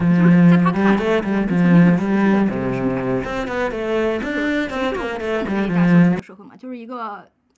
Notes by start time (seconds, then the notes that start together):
0.00 F3
0.73 G3
0.98 A3
1.23 G3
1.49 F3
1.98 G3
2.49 C3
3.24 C4
3.47 B3
3.71 A3
4.22 D4
4.70 C4
4.95 A#3
5.20 A3
5.47 G3
5.68 F3